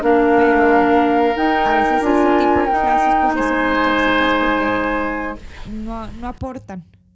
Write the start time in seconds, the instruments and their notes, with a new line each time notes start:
0.00 bassoon A#3, clarinet D4, oboe A#4, flute F5
1.35 clarinet D#4, bassoon D#4, flute G5
2.00 bassoon D4, clarinet F4, flute G#5
2.66 clarinet D#4, bassoon D#4, flute G5
3.35 bassoon G#3, oboe C5, flute G#5